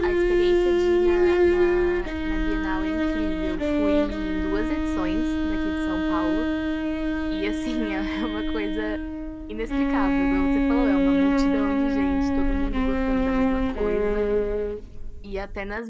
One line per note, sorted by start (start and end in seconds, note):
0.00 2.03 F4
2.05 3.57 D#4
3.58 4.09 D4
4.10 9.68 D#4
9.68 12.72 C#4
12.72 13.74 C4
13.75 14.76 G#3